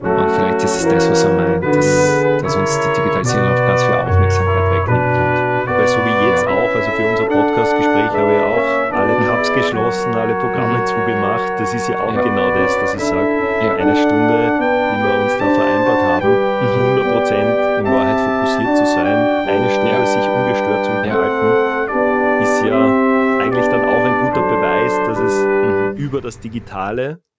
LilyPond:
<<
  \new Staff \with { instrumentName = "trumpet" } { \time 4/4 \tempo 4 = 74 fis'2 b'4 cis''4 | d''4 cis''4 b'4 d''4 | e''4 fis''4 e''4 d''4 | cis''2. d''4 |
e''4 fis''4 g''4 a''4 | g''2 a''4. g''8~ | g''2 fis''4 d''4 | e''4 d''4 c''4 b'4 | }
  \new Staff \with { instrumentName = "horn" } { \time 4/4 cis'2 fis'8 gis'8 ais'4 | b'4 ais'4 fis'4 b'4~ | b'8 a'4. b'8 cis''8 fis'8 gis'8 | ais'2. b'4 |
a'2 b'4 c''4 | b'4 d''4 e''4 d''4 | b'2 a'4 g'4~ | g'2 a'4 g'4 | }
  \new Staff \with { instrumentName = "trombone" } { \time 4/4 a4 ais4 b4 e'4 | fis'4. e'8 d'4 fis'4 | e'4 d'4. cis'8 d'8 e'8 | fis'1 |
e'4 d'4. g'4 fis'8 | g'2. fis'4 | d'2 c'4 d'4 | c'4 d'2. | }
  \new Staff \with { instrumentName = "tuba" } { \time 4/4 fis4 e4 d4 cis4 | b,4 fis,4 b,4 b4 | cis'4 d'4 gis8 ais8 b4 | fis2. b8 cis'8 |
d'8 cis'8 d'4 b4 d'4 | g4 b4 c'4 d'4 | g2 a4 b4 | c'4 b4 fis4 g4 | }
>>